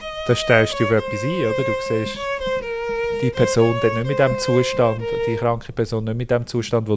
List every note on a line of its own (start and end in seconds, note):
0.00 0.71 D#5
0.71 0.95 C#5
0.97 2.15 C5
2.15 2.39 C#5
2.39 2.61 C5
2.61 3.32 A#4
3.33 3.57 C5
3.58 4.03 C#5
4.03 4.98 C5
4.98 5.46 A#4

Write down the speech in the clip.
da stellst du auf etwas ein, oder? Du siehst die Person dann nicht mit dem Zustand, die kranke Person nicht mit dem Zustand, wo